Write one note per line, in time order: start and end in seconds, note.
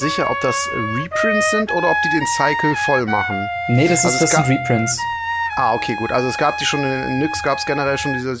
0.00 1.09 C#5
1.11 1.66 D#5
1.67 2.20 G#5
2.20 2.73 A#5
2.73 3.01 G#5
3.07 3.31 F#5
3.31 4.96 F5
4.97 5.49 A#5
5.49 8.24 G#5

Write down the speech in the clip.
sicher, ob das Reprints sind oder ob die den Cycle voll machen. Nee, das, ist, also das sind Reprints. Ah, okay, gut. Also es gab die schon in, in Nyx gab es generell schon dieses,